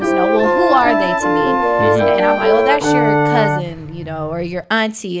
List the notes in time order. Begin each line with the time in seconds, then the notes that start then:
0.00 E4 G4 C5 G5
0.39 F4 A5
0.59 E4
0.79 D4 E5
0.85 E4
1.01 C#4
1.20 D4 F4 A4
1.43 C4
1.59 A#3 D5
1.81 A3
1.98 A#3 E4 G5
2.18 D4
2.39 A3 E4 C#5
2.80 D3 D4 A4 F#5